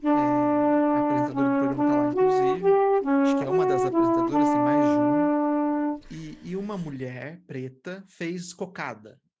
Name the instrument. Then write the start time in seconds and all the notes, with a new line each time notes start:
saxophone
0.00 D4
1.31 C#4
1.74 D4
2.13 F#4
2.59 G4
3.01 C#4
3.47 F#4
3.90 E4
4.29 D4